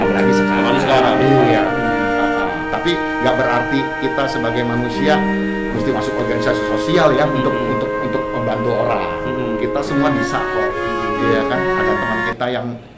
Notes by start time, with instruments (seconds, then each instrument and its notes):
0.00 double bass G3, cello D4, clarinet A#4, flute A#4
0.81 double bass C4, cello D#4, flute G4, clarinet D#5
1.63 double bass A#3, cello D4, flute A#4, clarinet F5
2.47 cello D#4, double bass D#4, clarinet G5
4.92 double bass G3, clarinet A#5
5.75 double bass G#3, flute C5, clarinet G#5
9.87 double bass C#4, cello F4, flute C#5
10.29 double bass D#4, cello F#4
10.70 double bass F4, cello G#4
11.13 double bass C#4
11.51 double bass F#3, cello F#4, clarinet A#5
11.93 cello F4